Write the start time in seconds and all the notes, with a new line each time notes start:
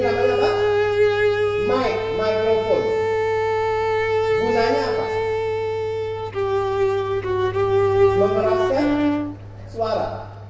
0.00 G#4
1.82 A4
6.33 G4
7.24 F#4
7.54 G4
8.44 F#4
8.75 D4